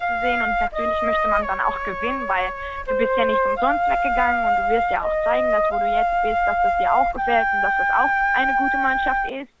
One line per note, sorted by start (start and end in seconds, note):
0.00 0.70 F5
0.71 1.42 D#5
1.42 2.84 C#5
2.86 3.56 C5
3.56 4.99 F5
5.00 5.70 D#5
5.70 7.13 F5
7.16 9.29 G5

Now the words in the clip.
zu sehen und natürlich möchte man dann auch gewinnen, weil du bist ja nicht umsonst weggegangen und du wirst ja auch zeigen, dass wo du jetzt bist, dass das dir auch gefällt und dass das auch eine gute Mannschaft ist.